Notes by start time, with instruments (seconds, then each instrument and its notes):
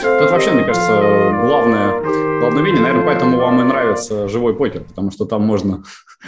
0.00 tuba A3, trombone C4, horn C5, trumpet F5
0.33 tuba G3, horn A#4, trumpet D#5
0.67 tuba F3, trombone F4, horn A4, trumpet F5
1.01 trumpet D#5
1.32 tuba A#3, horn A#4, trumpet D5
2.00 tuba D#3, trombone G4, trumpet C5
2.70 tuba F3, trombone F4, horn A4
3.38 tuba A#3, horn A#4, trumpet D5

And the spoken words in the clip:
Вот это вообще, мне кажется, главное, главное умение. Наверное, поэтому вам и нравится живой покер, потому что там можно